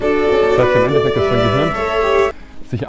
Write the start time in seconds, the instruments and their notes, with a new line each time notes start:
0.00 tuba D4, viola F#4, violin A4, flute D5
0.31 tuba C#4
0.59 tuba B3, violin B4
0.88 tuba A3, violin D5
1.14 tuba G3, viola B4, flute E5
1.73 tuba A3, viola A4, violin C#5
2.02 viola G4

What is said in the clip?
Das heißt im Endeffekt, dass dein Gehirn sich